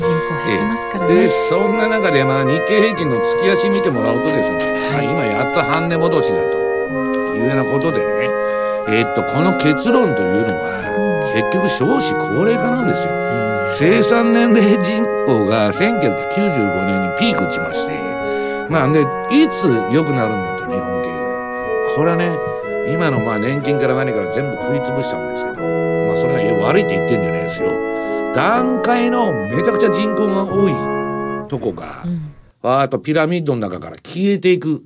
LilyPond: <<
  \new Staff \with { instrumentName = "trumpet" } { \time 4/4 \tempo 4 = 61 cis''4 f''4. dis''8 cis''4 | dis''4 f''4 dis''2~ | dis''4 f''4 fis''4 gis''4 | fis''4 f''4 dis''2 |
f''2 fis''4 cis''4 | fis''4 dis''2 e''4 | fis''2 e''2~ | e''4 dis''2 cis''4 | }
  \new Staff \with { instrumentName = "horn" } { \time 4/4 ais'4 c''8 ais'8 c''4 ais'4 | gis'2 g'4 gis'4 | c''4 cis''2 c''4 | ais'8 c''8 cis''4 c''2 |
cis''2. ais'4~ | ais'4 b'2. | cis''4 b'8 fis'8 gis'2 | e'4 a'4 gis'8 fis'8 f'4 | }
  \new Staff \with { instrumentName = "trombone" } { \time 4/4 f'1 | dis'4 cis'4 ais4 c'8 dis'8 | gis'2 ais'4 dis'8 f'8 | fis'4 gis'2.~ |
gis'2 cis'4 fis'4~ | fis'2. e'4~ | e'4 dis'4 b2 | cis'2 c'4 gis4 | }
  \new Staff \with { instrumentName = "tuba" } { \time 4/4 ais4 a2 ais4 | c'4 cis'2 c'4 | gis4 cis'8 c'8 ais4 gis4 | dis4 f8 fis8 gis2 |
cis'4. b8 ais8 gis8 fis4~ | fis4 b4 a4 gis4 | a4 b4 e2 | a8 gis8 fis4 gis4 cis4 | }
>>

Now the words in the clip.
人口減ってますからね。で、そんな中で、まあ日経平均の月足見てもらうとですね、はい、まあ今やっと半値戻しだというようなことでね、えー、っと、この結論というのは、うん、結局少子高齢化なんですよ。うん、生産年齢人口が1995年にピーク打ちまして、まあで、いつ良くなるんだと、日本経済は。これはね、今のまあ年金から何から全部食い潰しちゃうんですけど、まあそれが悪いって言ってんじゃないですよ。段階のめちゃくちゃ人口が多いとこが、うん、わーっとピラミッドの中から消えていく。